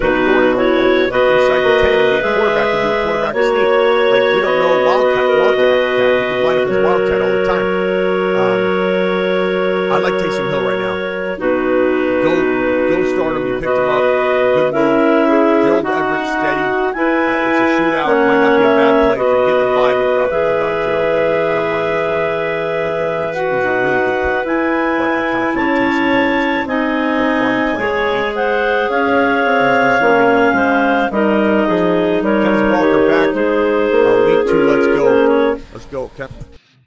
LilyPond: <<
  \new Staff \with { instrumentName = "clarinet" } { \time 4/4 \tempo 4 = 54 b'8 cis''8 dis''4 e''4 cis''4 | dis''2 cis''2~ | cis''2~ cis''16 b'4.~ b'16~ | b'16 dis''4 e''4 fis''4 gis''8.~ |
gis''16 fis''8 e''8 dis''4 e''4.~ e''16~ | e''4 fis''4 gis''4 a''4 | gis''4. fis''8 f''2 | dis''4 cis''4 c''4 ais'8 c''16 cis''16 | }
  \new Staff \with { instrumentName = "clarinet" } { \time 4/4 fis'4 b'2 cis''4~ | cis''8 b'16 ais'16 b'4 ais'2~ | ais'2~ ais'16 fis'4.~ fis'16~ | fis'16 b'4 ais'8 gis'8 fis'4 b'8.~ |
b'16 cis''4 b'2~ b'8.~ | b'2. cis''4 | dis''4 cis''8 c''8 cis''4. c''8 | ais'8 gis'8 ais'8 g'8 gis'2 | }
  \new Staff \with { instrumentName = "clarinet" } { \time 4/4 dis'8 e'8 fis'4 gis'4 fis'4~ | fis'1~ | fis'2~ fis'16 dis'4.~ dis'16~ | dis'16 fis'4 e'4 fis'4 e'8.~ |
e'16 cis'4 fis'4 gis'4.~ gis'16~ | gis'4 fis'4 e'2 | dis'4 gis'2 cis'4 | dis'2. f'8 cis'8 | }
  \new Staff \with { instrumentName = "bassoon" } { \time 4/4 b,4 b8 ais8 gis4 ais4 | b4 b,4 fis2~ | fis2~ fis16 b,4.~ b,16~ | b,16 b4 cis'4 dis'4 e'8.~ |
e'16 ais4 b4 e4.~ e16~ | e4~ e16 dis'8. e'4 cis'4 | c'4 gis4 cis'8 c'8 ais8 gis8 | g8 f8 g8 dis8 gis8 ais8 cis'8 ais8 | }
>>